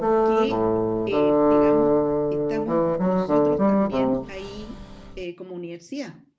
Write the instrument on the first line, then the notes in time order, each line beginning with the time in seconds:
bassoon
0.00 A3
0.47 A2
1.11 D3
2.66 E3
2.98 F#3
3.26 D3
3.57 G3
3.90 C3